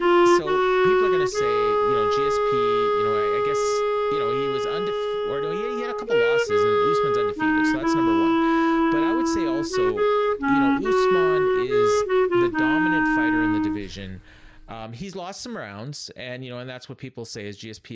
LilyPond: \new Staff \with { instrumentName = "clarinet" } { \time 4/4 \tempo 4 = 139 f'4 fis'2 gis'4~ | gis'1~ | gis'1~ | gis'2 ais'4 gis'4~ |
gis'4 dis'4 e'2~ | e'2~ e'8 fis'8 gis'4 | cis'4 fis'2 gis'4 | fis'8 f'8 dis'2. | }